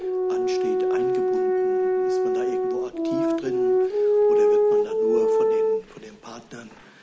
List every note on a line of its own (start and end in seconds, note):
0.00 2.90 F#4
2.93 3.41 E4
3.42 3.90 F#4
3.90 4.87 G#4
4.87 5.84 A4